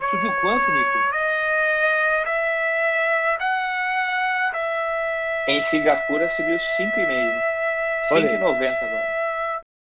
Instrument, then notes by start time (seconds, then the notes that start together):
trumpet
0.00 C#5
1.11 D#5
2.25 E5
3.40 F#5
4.53 E5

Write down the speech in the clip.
Subiu quanto, Nicolas? Em Singapura subiu 5,5. 5,90 agora.